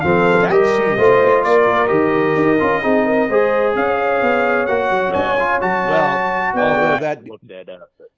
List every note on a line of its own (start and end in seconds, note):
0.00 0.48 F3
0.00 0.50 C4
0.00 0.50 A4
0.00 0.47 F5
0.48 0.94 G3
0.48 0.98 G4
0.48 0.97 A#4
0.48 1.43 D#5
0.97 1.44 A3
0.97 1.87 F4
0.97 1.43 C5
1.43 1.90 A#3
1.43 2.82 A#4
1.43 1.87 D5
1.87 2.35 D#3
1.87 2.57 G4
1.87 3.73 D#5
2.35 2.59 D#4
2.59 2.83 C#4
2.59 2.82 F4
2.82 3.29 C4
2.82 3.28 D#4
2.82 3.05 G#4
3.05 3.28 A#4
3.28 3.75 G#3
3.28 4.67 G#4
3.28 3.75 C5
3.75 4.21 C#4
3.75 6.55 C#5
3.75 4.66 F5
4.21 4.68 B3
4.66 4.90 A#3
4.66 5.37 F#4
4.66 5.12 F#5
4.90 5.13 F#3
5.13 5.61 C#4
5.13 5.59 G#5
5.39 5.60 F4
5.60 6.53 F#3
5.60 6.99 F#4
5.60 6.54 A5
6.53 6.99 B3
6.53 6.99 D5
6.53 6.99 G5